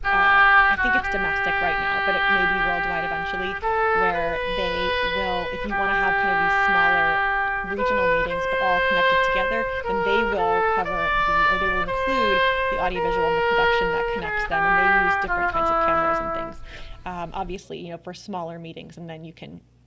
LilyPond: \new Staff \with { instrumentName = "oboe" } { \time 4/4 \tempo 4 = 116 g'4. fis'8 g'2~ | g'2. a'4 | b'2. g'4~ | g'2. b'4 |
c''2. ais'4 | a'4 d''2 c''4~ | c''4 ais'2~ ais'8 gis'8 | g'4. f'8 e'2 | }